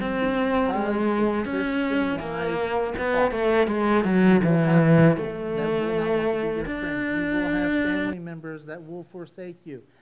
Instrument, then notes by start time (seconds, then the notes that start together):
cello
0.00 C4
0.73 G#3
1.45 C#4
2.19 A#3
2.98 B3
3.31 A3
3.67 G#3
4.04 F#3
4.43 E3
5.16 A3
6.65 D4